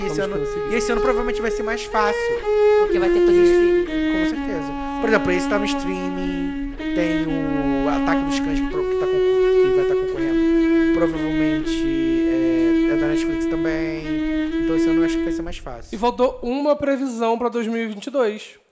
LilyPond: \new Staff \with { instrumentName = "viola" } { \time 4/4 \tempo 4 = 124 gis'1 | ais'4 gis'4 f'2 | dis'4 cis'2.~ | cis'2 dis'4 cis'4~ |
cis'2 fis'2~ | fis'4 e'2 dis'4 | e'1~ | e'4 dis'4 e'2 | }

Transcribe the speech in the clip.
Esse Vamos ano, conseguir. e esse ano provavelmente vai ser mais fácil. Porque vai ter coisa em Porque- streaming, né? Com certeza. Por exemplo, esse tá no streaming. Tem o Ataque dos Cães que, pro- que, tá que vai estar concorrendo. Provavelmente é, é da Netflix também. Então esse ano eu acho que vai ser mais E fácil. faltou uma previsão pra 2022.